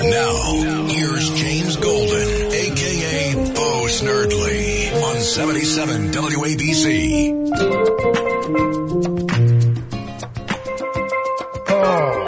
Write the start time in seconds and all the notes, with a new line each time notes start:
0.00 A#3
0.43 D#3
1.79 G#3
2.67 C#3
3.11 C#4
3.34 C4
3.54 A#3
3.99 G#3
4.91 A#3
5.35 D#3
6.67 D#4
7.10 D4
7.58 G3
7.77 A3
8.02 A#3
8.44 D#3
8.90 F3
9.33 A#2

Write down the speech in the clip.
Now, here's James Golden, aka Bo Snerdley, on 77 WABC. Oh.